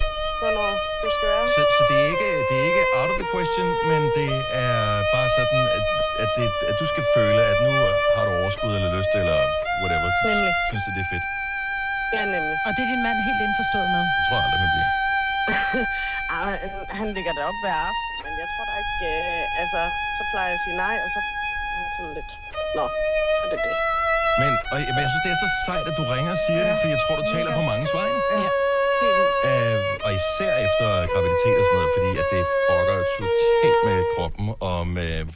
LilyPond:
\new Staff \with { instrumentName = "violin" } { \time 4/4 \tempo 4 = 56 dis''4 d''4 c''4 ais'4 | dis''2 d''2 | dis''4 f''4 g''2~ | g''1 |
ais''4 gis''2.~ | gis''4 dis''4 e''4 fis''4 | dis''2 cis''2 | dis''4 b'4 cis''4 ais'4 | }